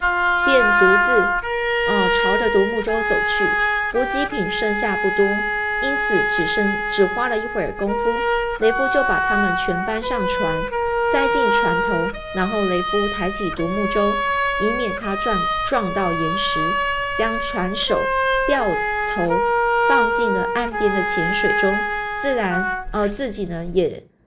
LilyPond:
\new Staff \with { instrumentName = "oboe" } { \time 4/4 \tempo 4 = 84 f'2 ais'2 | gis'4. g'8 gis'2~ | gis'2. ais'4 | fis'2 b'4 ais'4~ |
ais'4 dis''2 cis''4~ | cis''4 dis''4 cis''2~ | cis''4 c''4 gis'4 ais'4~ | ais'4 gis'2~ gis'8 fis'8 | }